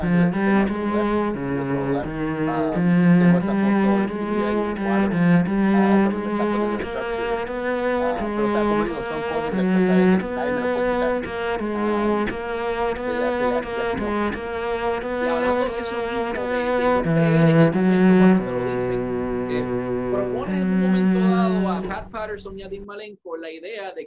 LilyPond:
\new Staff \with { instrumentName = "cello" } { \time 4/4 \tempo 4 = 88 f8 g8 gis4 cis4 dis4 | f4 g4 gis4 g8 f8 | g4 gis4 ais4 b4 | gis4 ais4 fis4 b4~ |
b8 ais8 gis4 ais4 b4 | ais8 gis8 ais4 b4 ais4 | b4 e4 fis4 b,4~ | b,2 fis2 | }